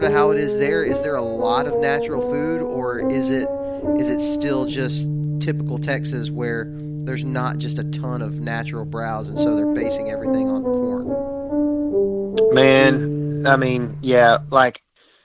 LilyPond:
\new Staff \with { instrumentName = "tuba" } { \time 4/4 \tempo 4 = 141 gis2 cis'4~ cis'16 b8. | ais4 b2 c'4 | cis'4 d'2 d4~ | d1~ |
d1~ | d2 d'4 cis'4 | c'4 b4 cis'4 d'4 | g4 a4 d2 | }